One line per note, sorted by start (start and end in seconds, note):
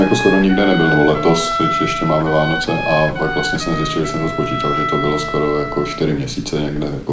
0.00 0.44 G#5
0.48 1.13 F#5
1.13 2.24 E5
2.25 2.67 F#5
2.67 3.11 G#5
3.14 3.59 F#5
3.59 4.02 D#5
4.02 6.02 E5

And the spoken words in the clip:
jako skoro nikde nebyl, nebo letos, teď ještě máme Vánoce a pak vlastně jsem zjistil, že jsem to spočítal, že to bylo skoro jako čtyři měsíce někde jako